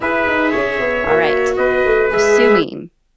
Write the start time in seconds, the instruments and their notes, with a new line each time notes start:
0.00 tuba E4, viola G#4, trumpet B4 E5
0.26 tuba D#4
0.51 tuba C#4, trumpet C#5
0.79 tuba B3
1.06 tuba A#3, viola F#4
1.56 tuba B3, trumpet B4 D#5
1.85 tuba A3
2.10 tuba G#3, viola G#4, trumpet E5